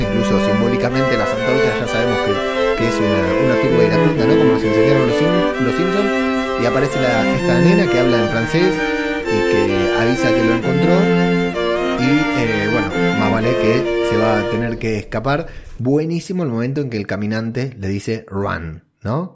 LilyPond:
<<
  \new Staff \with { instrumentName = "violin" } { \time 4/4 \tempo 4 = 130 d''2 e''4 fis''4 | g''8 fis''8 e''4. d''8 c''4 | b'4 a'4 c''4 d''4 | e''2. f''4 |
a''4 f''8 g''2~ g''8 | a''4 g''2 f''4~ | f''4 d''8 dis''8 f''4 g''4 | f''4 dis''4 d''2 | }
  \new Staff \with { instrumentName = "violin" } { \time 4/4 b'2 c''2 | d''4. c''8 b'4. a'8~ | a'8 gis'8 e'4 a'4. g'8~ | g'2 c''2~ |
c''4 d''4 ais'2 | a'4 d''4 c''4 a'4~ | a'4 f'4 ais'2 | a'8 ais'8 c''4 ais'2 | }
  \new Staff \with { instrumentName = "viola" } { \time 4/4 g'2. a'4 | g'4. a'8 e'2~ | e'8 d'8 c'4 e'4 d'4 | c'2 g'4 c'4 |
f'2 dis'2 | f'2 e'4 c'4~ | c'4 ais8 c'8 d'4 dis'8 d'8 | c'4 f'2. | }
  \new Staff \with { instrumentName = "cello" } { \time 4/4 g2 c'8 b8 a4 | b4 c'4 gis4 a4 | e4 a,4 a4 b4 | c'2~ c'8 ais8 a8 g8 |
f4 ais4 dis4 d'4 | c'4 ais4 c'4 f4~ | f4 ais2 dis4 | f8 g8 a4 ais2 | }
>>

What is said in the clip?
Incluso simbólicamente las antorchas ya sabemos que, que es una, una turba iracunda, ¿no? Como nos enseñaron los, los Simpsons, y aparece la, esta nena que habla en francés y que avisa que lo encontró y eh, bueno, más vale que se va a tener que escapar. Buenísimo el momento en que el caminante le dice run, ¿no?